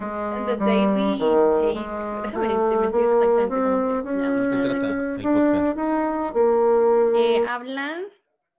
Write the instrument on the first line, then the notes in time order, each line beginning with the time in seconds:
bassoon
0.00 G#3
0.58 G3
1.18 D#3
1.74 G#3
2.34 A3
2.91 A#3
3.49 C4
4.03 C#4
5.22 D4
5.75 D#4
6.33 A#3